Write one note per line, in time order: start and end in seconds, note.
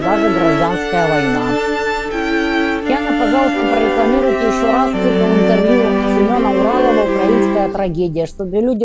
0.00 0.68 C#4
0.00 0.70 E4
0.00 3.53 A4
0.00 0.70 E5
0.68 2.10 D4
0.68 2.11 D4
0.68 1.40 F#5
1.41 2.10 A5
2.10 2.82 C#4
2.10 2.82 E4
2.10 2.81 G5
2.82 3.52 D4
2.82 4.23 D4
2.82 4.25 F5
3.52 4.23 B3
3.52 4.92 G4
4.23 5.64 C4
4.23 4.93 C4
4.23 4.93 E5
4.92 5.63 F#3
4.92 5.63 A4
4.92 6.34 D5
5.64 6.34 G3
5.64 6.34 B3
5.64 6.70 G4
6.34 7.06 A3
6.34 6.69 C4
6.34 7.75 C5
6.70 7.04 D4
6.70 7.05 F#4
7.04 7.76 G3
7.04 7.75 E4
7.04 7.76 G4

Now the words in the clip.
даже гражданская война. Тиана, пожалуйста, прорекламируйте еще раз цикл интервью Семена Уралова «Украинская трагедия», чтобы люди